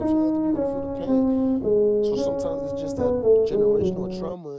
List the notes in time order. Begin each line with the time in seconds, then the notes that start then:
0.00 D#4
0.55 C#4
1.07 C4
1.63 G#3
2.16 C#4
2.97 B3
3.22 A3
3.52 G#3
3.80 F#3